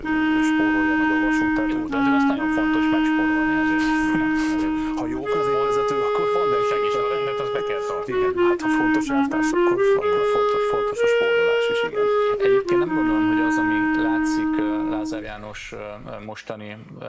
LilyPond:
\new Staff \with { instrumentName = "clarinet" } { \time 4/4 \tempo 4 = 126 dis'1 | cis'4 dis'2.~ | dis'2. gis'4~ | gis'1~ |
gis'4 fis'8 f'8 dis'4 cis'8 dis'8 | f'8 g'8 gis'2 ais'4~ | ais'4 gis'4 g'8 f'8 dis'4~ | dis'1 | }